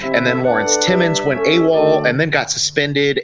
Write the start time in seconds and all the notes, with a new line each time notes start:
0.00 C4 E4 G4 E5
0.23 A4
0.40 B3 D4 B4 F#5
0.64 A3
0.86 G3 E5
1.31 A3 C#4 A4
1.51 G4
1.70 D3 A3 F#4 D5